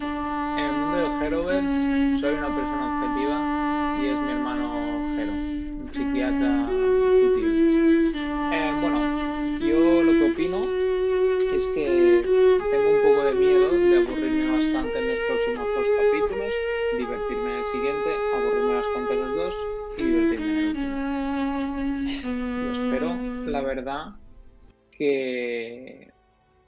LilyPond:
\new Staff \with { instrumentName = "viola" } { \time 4/4 \tempo 4 = 81 d'2 cis'4 d'4~ | d'1 | cis'4 fis'4 e'4 d'4~ | d'4 e'4 fis'2 |
f'8 fis'8 gis'4 fis'8 f'8 dis'4 | ais'4 gis'4 ais'4 gis'4~ | gis'2. e'8 dis'8 | cis'2 b2 | }